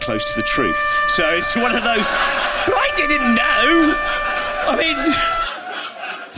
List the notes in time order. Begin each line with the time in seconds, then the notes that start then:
0.00 D5
1.82 C#5
2.41 D5
4.86 E5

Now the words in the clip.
close to the truth." So it's one of those. But I didn't know. I mean.